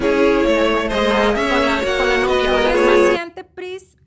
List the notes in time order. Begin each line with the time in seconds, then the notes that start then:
0.00 C#4 E4 G#4 C#5
0.45 A3 C#5
0.88 G#3 G#4 C5 D#5
1.35 C#4 C#5 E5
1.82 A#3 F#4 F#5
2.27 B3 B4 D#5
2.50 A#4
2.71 F4 G#4 C#5